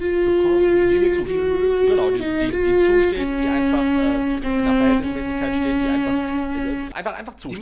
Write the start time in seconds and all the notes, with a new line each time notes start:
0.00 F4
1.26 F#4
2.19 D#4
2.51 F4
3.16 C#4
4.42 C4
5.02 C#4